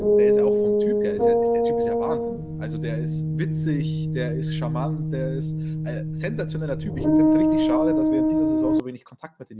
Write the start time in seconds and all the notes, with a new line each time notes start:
0.00 G#3
1.19 A#3
2.34 D#3
7.03 D#4